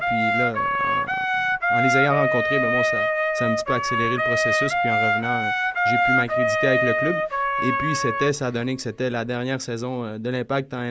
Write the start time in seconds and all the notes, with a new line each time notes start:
0.00 F5
0.54 C#5
1.07 F#5
1.61 F5
2.09 D#5
3.65 C#5
4.17 D#5
4.69 F5
5.22 F#5
5.74 F5
6.28 D#5
7.30 C#5